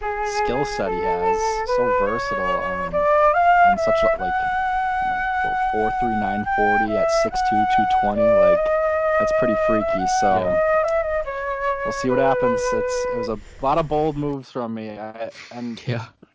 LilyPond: \new Staff \with { instrumentName = "flute" } { \time 4/4 \tempo 4 = 144 gis'2 a'2 | b'4 cis''2 d''4 | f''4 e''4 fis''2~ | fis''2.~ fis''8 g''8~ |
g''8 e''4 fis''2 d''8~ | d''8 dis''2. e''8 | fis''4 dis''4 e''8 dis''8 cis''4~ | cis''4 b'2. | }